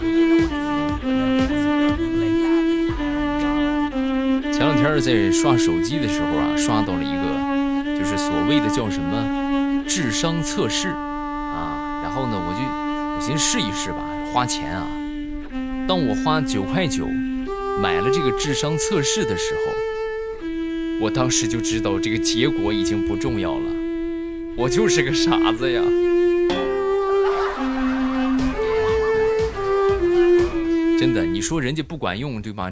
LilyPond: \new Staff \with { instrumentName = "viola" } { \time 4/4 \tempo 4 = 61 e'8 d'8 c'8 d'8 e'4 d'4 | c'8 d'8 e'4 d'4 cis'4 | d'4 cis'4 d'2~ | d'2.~ d'8. c'16~ |
c'4.~ c'16 g'4 a'4~ a'16~ | a'8. e'2.~ e'16~ | e'4 f'8 e'8 f'4 g'4 | c'4 a'4 g'8 f'8 e'4 | }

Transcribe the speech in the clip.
前两天在刷手机的时候啊，刷到了一个，就是所谓的叫什么智商测试啊，然后呢，我就。我先试一试吧，花钱啊！当我花九块九买了这个智商测试的时候，我当时就知道这个结果已经不重要了，我就是个傻子呀！真的，你说人家不管用对吧？